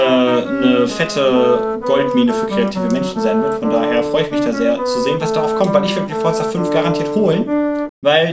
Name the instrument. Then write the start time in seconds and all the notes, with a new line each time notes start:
bassoon
0.00 E4
0.25 D#4
0.43 C#4
0.88 G#3
1.32 A3
1.80 B3
2.26 A3
2.49 G3
2.74 F#3
3.14 A3
3.61 D3
4.30 D4
4.51 C#4
4.76 B3
5.19 A3
5.63 G3
6.08 A3
6.54 D3
7.45 D4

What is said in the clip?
eine fette Goldmine für kreative Menschen sein wird. Von daher freue ich mich da sehr zu sehen, was darauf kommt, weil ich werde mir Forza 5 garantiert holen, weil